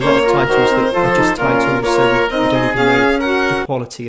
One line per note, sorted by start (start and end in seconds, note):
0.00 0.47 A#3
0.00 0.24 C#4
0.00 0.21 C5
0.00 0.44 C#5
0.23 0.46 F4
0.23 0.92 A#4
0.46 0.92 D#3
0.46 0.69 F#4
0.46 1.37 C5
0.69 0.92 C4
0.92 1.37 F3
0.92 1.14 F4
0.92 1.37 A4
1.14 1.37 D#4
1.37 1.81 A#2
1.37 1.82 C#4
1.37 1.82 F4
1.37 1.82 A#4
1.81 2.27 A#3
1.81 2.27 F4
1.81 2.51 A#4
1.81 2.28 C#5
2.29 2.74 C4
2.29 2.74 D#4
2.29 2.75 D#5
2.53 3.19 G#4
2.74 3.66 C#4
2.74 3.20 G#4
2.74 3.20 F5
3.19 3.66 F#4
3.19 3.65 A#4
3.19 3.65 F#5